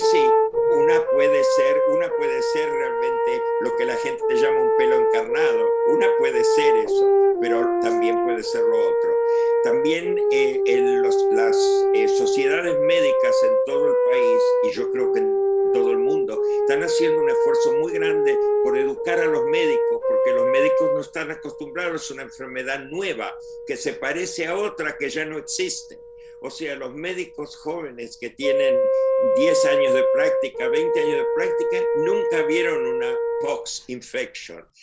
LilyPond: \new Staff \with { instrumentName = "horn" } { \time 4/4 \tempo 4 = 57 a'8 ais'8 c''4 ais'2 | a'4 ais'4 a'8 g'8 f'4 | ais'4. gis'8 g'2 | c''4 b'4 g'4. gis'8 |
ais'4 gis'4 ais'4 c''4 | ais'1~ | ais'2. c''4~ | c''4 ais'2. | }